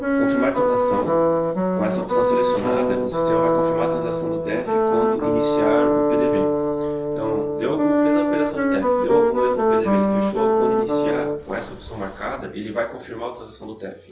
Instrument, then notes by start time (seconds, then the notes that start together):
bassoon
0.00 C#4
0.53 B3
1.04 E3
1.54 F#3
2.07 B3
2.60 B2
3.11 E3
4.65 A3
5.19 D3
7.75 D4
8.54 C#4
8.80 B3
9.07 A#3
9.32 B3
9.56 A3
9.84 G3
10.34 A3
10.86 D3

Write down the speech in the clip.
Confirmar transação, com essa opção selecionada, o sistema vai confirmar a transação do TF quando iniciar o PDV. Então, deu algum, fez a operação do TEF, deu algum erro no PDV, ele fechou, quando iniciar com essa opção marcada, ele vai confirmar a transação do TEF.